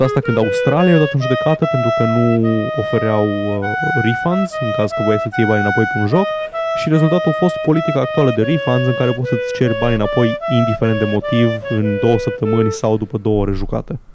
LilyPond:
\new Staff \with { instrumentName = "clarinet" } { \time 4/4 \tempo 4 = 150 gis'8 ais'8 b'4 cis''4 dis''4 | e''2 dis''2~ | dis''4 fis''4.~ fis''16 e''8 dis''8.~ | dis''16 e''4 fis''2 dis''8.~ |
dis''16 e''4 dis''2 e''8. | dis''4 cis''2 b'4 | cis''4 d''4 e''4 cis''4 | d''4 cis''8 b'4. a'4 | }